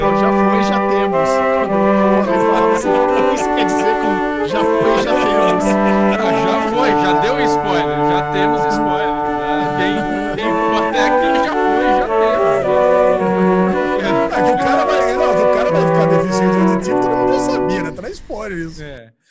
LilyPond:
<<
  \new Staff \with { instrumentName = "flute" } { \time 4/4 \tempo 4 = 107 d''2 e''4 d''4 | c''4 b'4 a'2 | c''4 d''4 e''2 | fis''1~ |
fis''2~ fis''8 a''4 g''8~ | g''8 fis''4 e''4 d''4 cis''8~ | cis''8 b'8 e''8 fis''4 e''8 d''4 | cis''2 b'2 | }
  \new Staff \with { instrumentName = "saxophone" } { \time 4/4 b'2 c''4 b'4 | a'4 g'4 fis'4.~ fis'16 gis'16 | a'8 g'8 fis'4 b'4 a'4~ | a'1~ |
a'2~ a'8 cis''4 b'8~ | b'8 a'8 b'8 cis''4 b'4 ais'8~ | ais'8 b'8 ais'8 b'8 cis''4 b'4~ | b'4 ais'4 fis'2 | }
  \new Staff \with { instrumentName = "saxophone" } { \time 4/4 g'2.~ g'8 fis'8 | e'4 d'2. | e'4 d'2 cis'4 | d'1~ |
d'2~ d'8 e'4 d'8 | e'8 fis'4 a'8 g'8 fis'4.~ | fis'4 e'8 d'8 cis'8 fis'4. | g'4 fis'8 e'8 d'2 | }
  \new Staff \with { instrumentName = "cello" } { \time 4/4 g2 c'4 g4 | a4 b8 c'8 d'2 | a4 b8 a8 g4 a4 | d1~ |
d8 d'2 a4 b8 | cis'8 d'4 a8 ais8 b4 fis8~ | fis8 d'8 cis'8 b8 ais4 b4 | e4 fis4 b,2 | }
>>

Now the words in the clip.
falou, já foi, já temos. Quando o Ale fala assim, o que isso quer dizer com já foi, já temos? Ah, já foi, já deu spoiler, já temos spoiler. Já, quem, quem até aqui já foi, já temos. Já tem. É, que o cara vai. Não, que o cara vai ficar deficiente auditivo, todo mundo já sabia, né? Tá na spoiler isso. É.